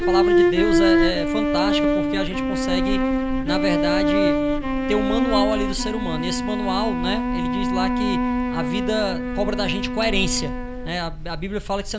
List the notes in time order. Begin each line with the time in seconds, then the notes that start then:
0.00 F4
0.55 E4
1.13 D4
2.32 C4
3.46 D4
4.61 C4
5.77 B3